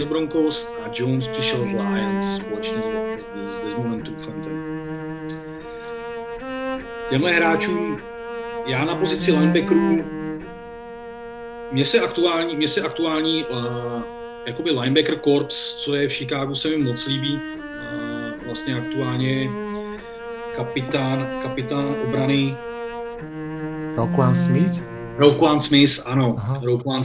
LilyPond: \new Staff \with { instrumentName = "cello" } { \time 4/4 \tempo 4 = 75 ais4. a8 g4 a4 | ais4 dis2 ais4 | c'8 ais8 gis4 ais4 dis8 f8 | g8 dis8 ais2.~ |
ais1~ | ais4 dis'4 d'4 dis'4 | gis4 ais4 c'4 a4 | ais4 dis4 f4 ais,4 | }